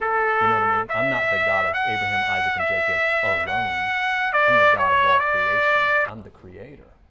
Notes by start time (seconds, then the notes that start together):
0.00 A4
0.89 E5
1.74 F#5
2.59 E5
3.47 F#5
4.32 D5
4.77 C#5
5.19 D5